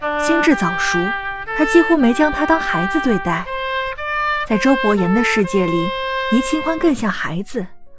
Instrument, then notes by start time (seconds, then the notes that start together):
oboe
0.01 D4
0.49 G4
1.46 A4
1.99 G4
3.45 C5
3.97 D5
4.49 C5
4.96 A4
5.43 C5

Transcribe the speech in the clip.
心智早熟，他几乎没将他当孩子对待。在周伯言的世界里。倪清欢更像孩子，